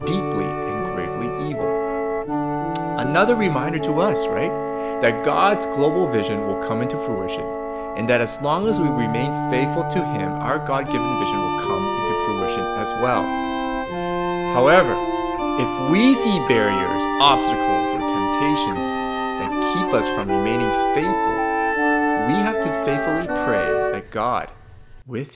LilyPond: <<
  \new Staff \with { instrumentName = "flute" } { \time 4/4 \tempo 4 = 80 d''2 e''4 fis''4~ | fis''4 e''2.~ | e''2.~ e''8 fis''8~ | fis''2~ fis''8 a''4 ais''8~ |
ais''8 g''2 a''4.~ | a''4. ais''4. g''4 | ais''4 a''2 g''4 | a''8 g''8 fis''4 e''4 d''4 | }
  \new Staff \with { instrumentName = "oboe" } { \time 4/4 a'1~ | a'1~ | a'1~ | a'2~ a'8 d''4.~ |
d''4. c''2~ c''8~ | c''8 d''4. e''8 d''8 c''4 | d''4 dis''4 d''8 c''8 b'4 | a'2~ a'8 g'8 fis'4 | }
  \new Staff \with { instrumentName = "saxophone" } { \time 4/4 fis'2 cis'4 d'4~ | d'4 cis'2.~ | cis'2.~ cis'8 d'8~ | d'2~ d'8 f'4.~ |
f'4. e'4 f'4.~ | f'4. g'2~ g'8~ | g'2 fis'4 g'4 | e'4 d'4 cis'4 d'8 fis'8 | }
  \new Staff \with { instrumentName = "tuba" } { \time 4/4 d4 fis4 a4 d8 e8 | fis8 d8 a2.~ | a2.~ a8 d8~ | d2~ d8 d'4 g8 |
a8 ais4 c'4 f4 f'8 | e'8 d'8 c'8 ais8 c'8 d'8 dis'4 | d'4 c'4 d'4 e'4 | cis'4 d'4 a4 b8 a8 | }
>>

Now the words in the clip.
deeply and gravely evil. Another reminder to us, right? That God's global vision will come into fruition, and that as long as we remain faithful to Him, our God given vision will come into fruition as well. However, if we see barriers, obstacles, or temptations that keep us from remaining faithful, we have to faithfully pray that God, with